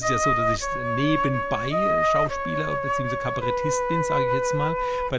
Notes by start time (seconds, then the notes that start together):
0.01 D#5
0.60 C#5
1.70 D#5
2.28 C#5
3.41 B4